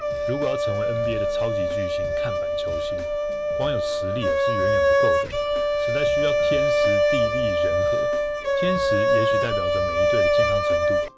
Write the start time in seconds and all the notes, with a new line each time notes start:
0.00 D5
4.20 C#5
5.31 D5
8.44 C#5
9.47 D5